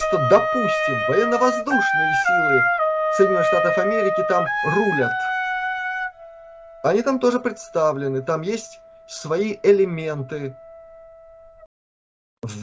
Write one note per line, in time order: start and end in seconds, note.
0.00 1.66 D#5
1.69 2.24 G5
2.24 2.79 F5
2.79 4.45 D#5
4.45 5.00 G#5
5.00 6.11 F#5
6.11 11.66 E5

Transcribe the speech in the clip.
что, допустим, военно-воздушные силы Соединенных Штатов Америки там рулят. Они там тоже представлены, там есть свои элементы в